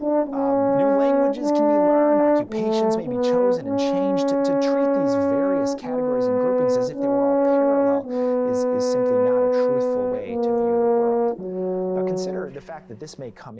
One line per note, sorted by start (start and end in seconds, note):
0.00 0.25 D4
0.25 1.35 C#4
1.35 2.46 D4
2.47 3.03 A3
3.04 3.59 B3
3.59 5.81 C#4
5.81 6.92 B3
6.92 8.03 C#4
8.03 10.25 B3
10.26 11.37 A#3
11.38 12.49 F#3